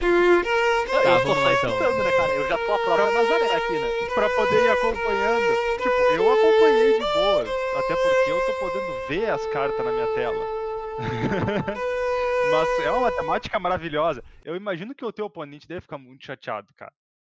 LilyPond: \new Staff \with { instrumentName = "violin" } { \time 4/4 \tempo 4 = 143 f'4 ais'4 c''4 cis''4 | c''2 ais'2~ | ais'4.~ ais'16 b'2 ais'16~ | ais'4.~ ais'16 b'4 a'4~ a'16~ |
a'8. d''4 c''2~ c''16~ | c''4.~ c''16 a'2~ a'16~ | a'1 | b'1 | }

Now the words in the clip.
Eu, eu Tá, tô vamos só lá, então. escutando, né, cara? Eu já tô a própria Nazaré aqui, né? Pra poder ir acompanhando. Tipo, eu acompanhei de boas, até porque eu tô podendo ver as cartas na minha tela. Mas é uma matemática maravilhosa. Eu imagino que o teu oponente deve ficar muito chateado, cara.